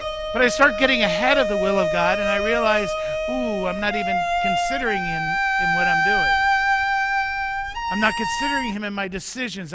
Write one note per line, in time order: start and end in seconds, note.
0.00 3.87 D#5
3.88 4.85 F5
4.85 7.74 G5
7.74 8.71 A#5